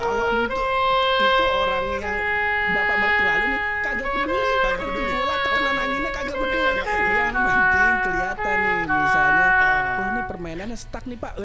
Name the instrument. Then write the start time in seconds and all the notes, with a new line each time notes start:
oboe
0.00 A#4
0.49 C5
2.02 G#4
4.03 C#5
4.27 C5
4.78 C#5
6.33 C5
6.85 G#4
7.33 F#4
8.37 G#4
8.87 F#4